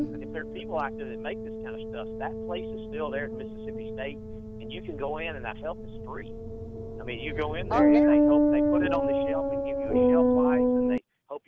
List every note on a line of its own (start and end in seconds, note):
0.00 7.75 A3
7.75 8.82 D4
8.82 9.90 C#4
9.92 10.98 B3